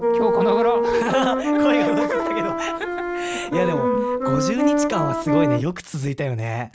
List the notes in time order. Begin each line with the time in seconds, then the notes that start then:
0.00 A#3
1.08 C4
1.42 D4
2.11 E4
2.82 F4
3.51 B3
4.19 C4
4.56 D4
4.91 E4
5.25 D4